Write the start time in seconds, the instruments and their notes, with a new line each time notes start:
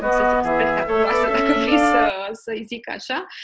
0.00 bassoon B3, clarinet B3, oboe F#4, flute D#5
0.43 bassoon E3, oboe G#4, flute E5
0.85 bassoon A3, clarinet A4, oboe C#5
1.06 bassoon B3, oboe D5
1.27 bassoon C#4, oboe E5
1.66 bassoon D4, oboe D5, flute F5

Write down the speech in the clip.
cum să zic, spectaculoasă, dacă vrei să, să-i zic așa,